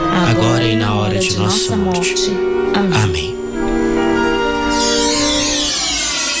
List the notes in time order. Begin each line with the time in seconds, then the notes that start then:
0.00 E4
0.88 F#4
3.53 E4
4.42 D4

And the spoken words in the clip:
agora e na hora de nossa morte. Amém.